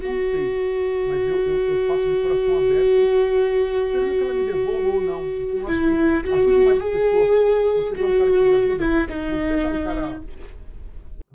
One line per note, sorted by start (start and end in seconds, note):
0.00 5.66 F#4
5.67 6.23 E4
6.24 6.80 F#4
6.80 7.93 G#4
7.96 8.79 F#4
8.79 9.07 E4
9.08 10.21 D#4